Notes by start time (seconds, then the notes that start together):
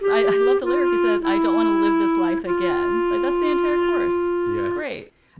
0.00 G4
0.62 F4
1.21 E4
2.45 F4